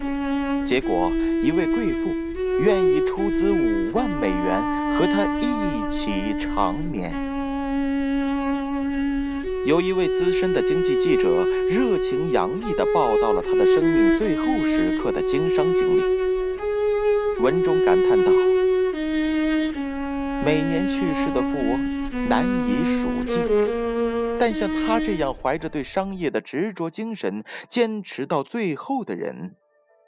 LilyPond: \new Staff \with { instrumentName = "viola" } { \time 4/4 \tempo 4 = 76 cis'4 e'2 fis'4 | e'4 d'2.~ | d'4 cis'2. | fis'1 |
gis'4 fis'8 e'8 dis'4 fis'4~ | fis'4 gis'4 fis'2 | dis'4 cis'2. | b4. ais16 gis16 ais4 dis'4 | }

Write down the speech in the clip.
结果，一位贵妇愿意出资五万美元和他一起长眠。有一位资深的经济记者热情洋溢地报道了他的生命最后时刻的经商经历，文中感叹道：“每年去世的富翁。”难以数计，但像他这样怀着对商业的执着精神坚持到最后的人，